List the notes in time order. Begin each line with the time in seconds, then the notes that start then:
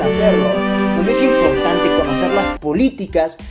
0.00 F#3 A3 A4 D5
0.50 G3 B3 G4
1.03 C4 D#4 C5
1.53 B3 D4 D5
2.05 C4 D#5
2.29 D4 F5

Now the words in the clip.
hacerlo, donde es importante conocer las políticas